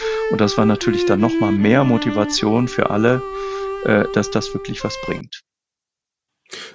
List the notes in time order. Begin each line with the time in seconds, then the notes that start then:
0.00 A4
0.39 G4
0.81 F4
1.18 E4
1.60 D4
2.37 G4
4.79 C5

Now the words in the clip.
Und das war natürlich dann nochmal mehr Motivation für alle, äh, dass das wirklich was bringt.